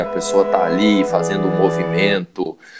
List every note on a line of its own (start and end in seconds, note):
0.00 1.09 G#3
0.00 2.17 B3
0.00 1.10 B4
0.00 1.08 E5
1.08 2.17 E3
1.08 2.17 G#4
1.08 2.17 D5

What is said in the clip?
a pessoa está ali fazendo um movimento